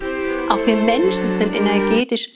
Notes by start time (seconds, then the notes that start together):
0.00 C4 E4 G4 C5
0.26 B3
0.49 A3 A4
1.03 F#3 D4
1.50 G3 G4 A#4